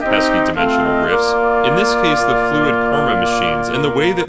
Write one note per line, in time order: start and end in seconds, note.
0.00 0.55 C4
0.00 0.55 D#4
0.00 0.53 G4
0.00 0.54 D#5
0.54 1.08 A3
0.54 1.08 C4
0.54 4.25 F4
0.54 0.82 F5
0.82 1.08 D#5
1.08 4.25 A#3
1.08 2.15 A#3
1.08 3.74 D5
2.15 4.25 A#2
3.74 4.25 A#4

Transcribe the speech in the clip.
pesky dimensional rifts, in this case, the fluid karma machines, and the way that